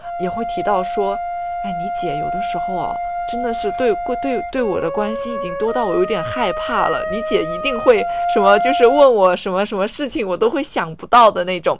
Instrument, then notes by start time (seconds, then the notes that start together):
flute
0.00 F5
4.53 C#5
5.66 D#5
7.93 F5